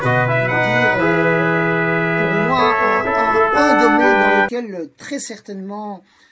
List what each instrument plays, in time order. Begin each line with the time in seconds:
0.00 tuba B2, trombone F#4, trumpet B4 D#5
0.27 trombone E4, trumpet E5
0.48 trombone D#4, trumpet F#5
0.96 tuba E3, trombone G#4, trumpet E5
2.56 tuba A3, trombone A4, trumpet C#5
2.79 tuba B3
3.04 tuba C#4, trombone E4, trumpet A4
3.32 tuba A3
3.53 tuba D4, trombone D4, trumpet F#5
4.00 tuba G3, trumpet B4 G5